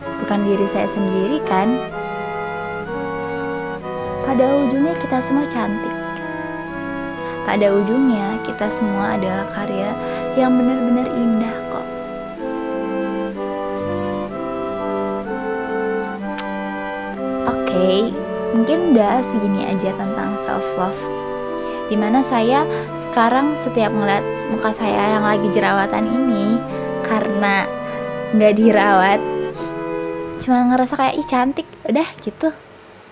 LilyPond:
<<
  \new Staff \with { instrumentName = "clarinet" } { \time 4/4 \tempo 4 = 63 cis''4. dis''8 f''4 fis''4 | dis''4 gis''2. | fis''4. e''2~ e''8~ | e''4 c''4 d''4 e''4 |
fis''4 g''4 e''4 d''4 | b'4 e''4 d''2 | e''4 c''4 d''4 e''4 | d''2 c''4 b'4 | }
  \new Staff \with { instrumentName = "viola" } { \time 4/4 gis'4 a'4 b'4 cis''4 | b'2. cis''4~ | cis''4 b'4 gis'2~ | gis'4 e'4 d'4 g'4 |
a'4 b'4 g'4 a'4 | g'2. a'4 | b'4 a'4 g'8 f'8 e'4 | a'4 b'4 e'8 fis'8 gis'4 | }
  \new Staff \with { instrumentName = "saxophone" } { \time 4/4 e'4. fis'8 gis'4 cis'4 | fis'4 e'2.~ | e'4 dis'4 b2~ | b4 c'4 g'8 f'8 e'8 d'8 |
c'4 d'4 c'4 a4 | d'4 c'4 d'8 e'8 f'4 | e'2 d'4 c'4~ | c'4 b4 c'8 d'8 e'4 | }
  \new Staff \with { instrumentName = "bassoon" } { \time 4/4 cis'8 b8 a4 gis4 ais4 | b4 e4 e'8 dis'8 cis'8 b8 | a4 b4 e2~ | e4 a4 b4 c'8 b8 |
a4 g4 c'4 fis4 | g4 c'4 b4 a4 | gis4 a4 b4 c'4 | fis4 gis4 a4 e4 | }
>>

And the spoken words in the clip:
bukan diri saya sendiri kan? Pada ujungnya kita semua cantik. Pada ujungnya kita semua adalah karya yang benar-benar indah kok. Oke, okay, mungkin udah segini aja tentang self love di mana saya sekarang setiap ngeliat muka saya yang lagi jerawatan ini karena nggak dirawat cuma ngerasa kayak ih cantik udah gitu.